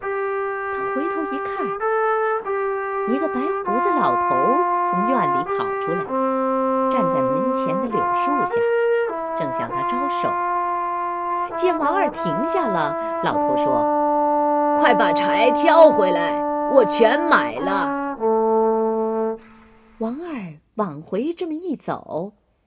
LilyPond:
\new Staff \with { instrumentName = "trombone" } { \time 4/4 \tempo 4 = 99 g'2. a'4 | g'2 f'2~ | f'4 g'4 c'2~ | c'4 f'4 ais'4 e'4 |
f'2. e'8 d'8 | e'2 d'2~ | d'1~ | d'4 cis'4 a2 | }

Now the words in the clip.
他回头一看，一个白胡子老头从院里跑出来，站在门前的柳树下，正向他招手。见王二停下了，老头说：“快把柴挑回来，我全买了。”王二往回这么一走，